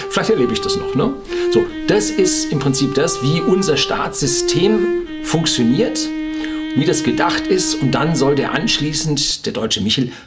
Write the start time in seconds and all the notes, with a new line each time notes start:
0.00 G4
1.28 F4
1.69 D#4
2.53 G4
4.25 F4
5.05 D#4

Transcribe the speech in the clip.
Vielleicht erlebe ich das noch. Ne? So, das ist im Prinzip das, wie unser Staatssystem funktioniert wie das gedacht ist und dann soll der anschließend, der deutsche Michel,